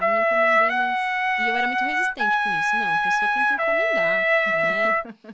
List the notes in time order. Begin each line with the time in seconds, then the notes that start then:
0.00 E5
0.69 F#5
2.18 G#5
3.58 E5